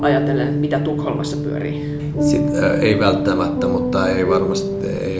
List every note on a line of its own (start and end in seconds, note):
0.00 2.12 D3
2.17 3.55 D4
3.55 4.24 B3
4.24 4.95 G3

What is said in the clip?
ajatellen, että mitä Tukholmassa pyörii? Sit, äh, ei välttämättä, mutta ei, varmasti, ei